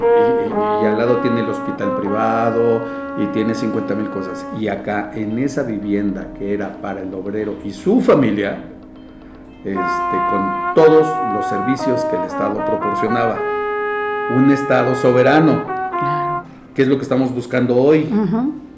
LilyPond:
\new Staff \with { instrumentName = "trombone" } { \time 4/4 \tempo 4 = 117 ais4 gis4 cis'4. c'8 | cis'1~ | cis'4 dis'2.~ | dis'1~ |
dis'2. f'4~ | f'4 fis'2 dis'4 | cis'8 dis'8 f'8 fis'8 gis'2~ | gis'2~ gis'8 fis'8 f'4 | }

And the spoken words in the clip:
y, y- al lado tiene el hospital privado y tiene 50 mil cosas. Y acá, en esa vivienda que era para el obrero y su familia, este, con todos los servicios que el Estado proporcionaba. Un Estado soberano, Claro. que es lo que estamos buscando hoy.